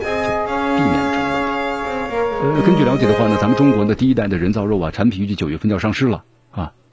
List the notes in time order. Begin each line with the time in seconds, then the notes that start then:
0.00 C4 G#4 D#5 G#5
0.45 C#4 C#5 F5
1.85 C4
2.08 A#3 A#4
2.31 G#3
2.54 G3 D#5
2.97 G#3 G#4 C5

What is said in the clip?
就避免了这样的问题。呃，根据了解的话呢，咱们中国的第一代的人造肉啊，产品预计九月份就要上市了啊，